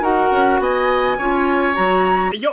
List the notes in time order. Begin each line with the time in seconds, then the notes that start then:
0.00 D#4 F#4 A#4 F#5
0.31 C#4
0.59 B3 D#5 G#5
1.17 C#4 F4 C#5
1.73 F#3 F#4 A#5